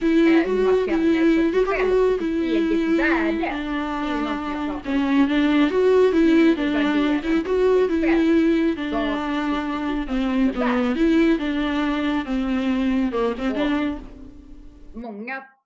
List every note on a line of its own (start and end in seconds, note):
0.01 0.44 E4
0.44 0.88 F#4
0.88 1.53 E4
1.53 1.64 F#4
1.66 1.75 G4
1.75 2.18 F#4
2.19 3.49 E4
3.49 4.81 D4
4.85 5.28 C#4
5.28 5.70 D4
5.70 6.12 F#4
6.12 6.56 E4
6.56 7.21 D4
7.23 7.45 E4
7.45 7.89 F#4
7.89 8.76 E4
8.76 10.07 D4
10.07 10.50 C4
10.55 10.95 B3
10.95 11.39 E4
11.39 12.25 D4
12.25 13.12 C4
13.12 13.34 A#3
13.38 13.54 C4
13.54 13.98 D4